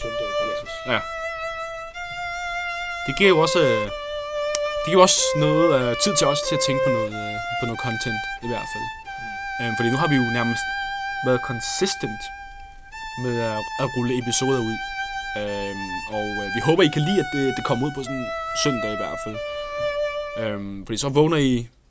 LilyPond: \new Staff \with { instrumentName = "violin" } { \time 4/4 \tempo 4 = 93 d''4 e''2 f''4~ | f''4 c''4 d''2 | c''4 d''4 c''4 f''4 | g''4 a''4 g''2~ |
g''1 | a''2 g''2 | a''4 g''4 fis''2 | e''2 d''2 | }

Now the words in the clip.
søndage faktisk. Ja. ja. Det giver jo også, øh, det giver også noget uh, tid til os til at tænke på noget, uh, på noget content, i hvert fald. Mm. Um, fordi nu har vi jo nærmest været consistent med at, at rulle episoder ud. Øhm, og øh, vi håber, I kan lide, at det, det kommer ud på sådan en søndag i hvert fald. Øhm, fordi så vågner I